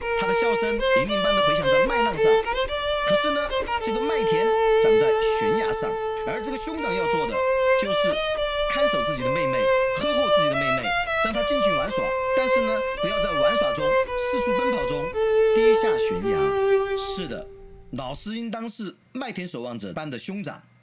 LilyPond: \new Staff \with { instrumentName = "violin" } { \time 4/4 \tempo 4 = 111 ais'4. c''8 d''4 c''8 ais'8 | a'8 ais'16 c''16 d''4. c''16 ais'16 a'4~ | a'1~ | a'8 ais'4 c''4 d''8 dis''8 d''8~ |
d''4 c''4. d''4 e''8 | f''8 e''8 d''4 c''2 | d''4. c''8 b'2 | a'2 g'2 | }